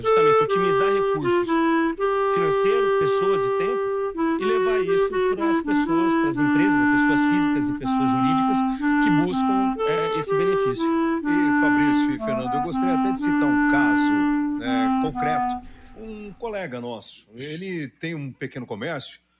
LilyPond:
\new Staff \with { instrumentName = "clarinet" } { \time 4/4 \tempo 4 = 123 a'4 g'4. f'8 e'4 | g'1~ | g'8 e'8 fis'4 g'8 fis'8 e'8 d'8 | e'4 d'2. |
c'2 d'4 c'4 | a'4 g'4 e'4 d'4~ | d'4 a8 b8 c'4 d'4~ | d'2 c'4 b4 | }